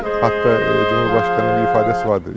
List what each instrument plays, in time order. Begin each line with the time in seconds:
0.00 bassoon G#3, clarinet G#4, oboe C5, flute D#5
1.03 bassoon F3, flute F5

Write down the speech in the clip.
Hatta e, Cumhurbaşkanı'nın bir ifadesi vardı.